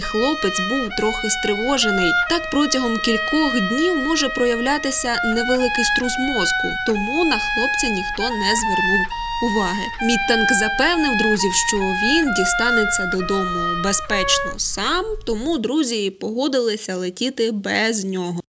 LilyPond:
\new Staff \with { instrumentName = "oboe" } { \time 4/4 \tempo 4 = 132 dis''2 fis''2 | f''4 dis''2.~ | dis''2.~ dis''16 f''8 fis''16~ | fis''16 gis''4 fis''2 gis''8.~ |
gis''2 g''16 ais''8. a''4 | ais''2 g''2 | gis''4 ais''4 gis''4 f''4~ | f''4 dis''2 cis''4 | }